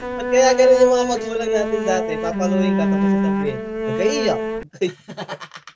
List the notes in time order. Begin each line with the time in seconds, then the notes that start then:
0.00 B3
1.16 A3
2.31 G3
3.46 A3